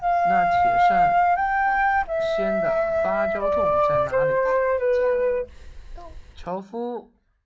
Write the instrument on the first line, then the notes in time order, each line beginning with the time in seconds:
flute
0.00 F5
1.36 G5
2.07 E5
3.40 D5
4.11 C5
4.78 B4